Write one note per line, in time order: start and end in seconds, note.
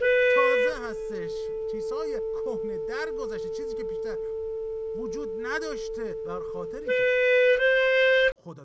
0.00 0.72 B4
0.72 6.86 A4
6.86 7.57 B4
7.57 8.30 C5